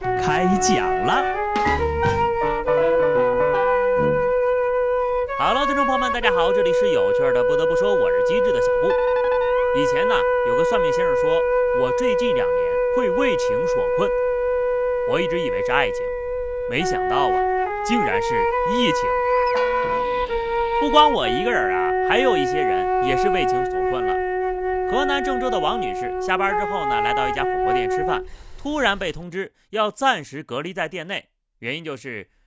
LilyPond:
\new Staff \with { instrumentName = "flute" } { \time 4/4 \tempo 4 = 68 fis'4. gis'8 ais'4 b'4~ | b'2 cis''4 b'4~ | b'1~ | b'1~ |
b'2. fis'4 | gis'8 ais'8 b'2 ais'4 | fis'1~ | fis'2 gis'4 fis'4 | }